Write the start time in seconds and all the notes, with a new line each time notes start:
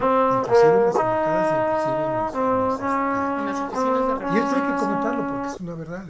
0.00 C4
0.48 A#3
0.96 D#4
2.33 C4
2.79 C#4
3.74 C4
4.20 C#4